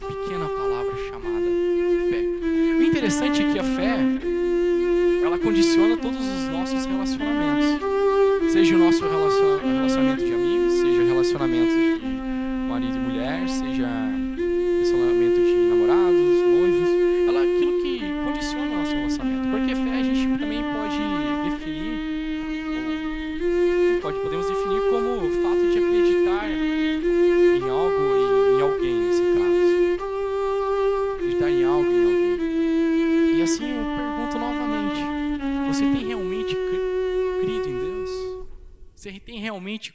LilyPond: \new Staff \with { instrumentName = "viola" } { \time 4/4 \tempo 4 = 50 g'4 f'4 e'8 d'8 c'8 f'8~ | f'8 e'8 c'4 d'8 g'8 e'8 g'8 | c'8 f'4 e'8 c'2 | f'2. d'4 |
c'4 d'4 dis'4. f'8 | g'4 f'4 dis'8 f'8 g'4 | f'4 g'4 f'4 e'4 | d'4. cis'8 fis'2 | }